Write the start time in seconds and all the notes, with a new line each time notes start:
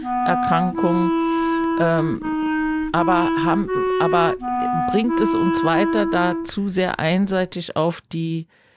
0.00 B3
0.72 E4
2.18 D#4
2.92 E4
3.64 F#4
4.37 B3
5.04 E4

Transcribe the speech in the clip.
Erkrankung. Ähm, aber haben, aber bringt es uns weiter, da zu sehr einseitig auf die